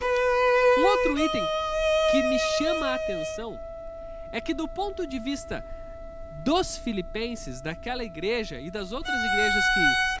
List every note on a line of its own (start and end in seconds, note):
0.01 1.14 B4
1.16 3.42 D#5
3.42 9.05 E5
9.05 10.18 F#5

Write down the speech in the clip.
Um outro item que me chama a atenção é que, do ponto de vista dos filipenses, daquela igreja e das outras igrejas que